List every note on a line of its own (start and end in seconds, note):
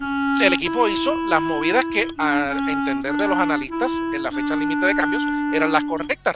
0.00 0.61 C#4
0.61 2.14 E4
2.15 2.45 D4
2.45 3.04 C#4
3.04 3.65 D4
3.68 4.29 E4
4.29 6.11 D4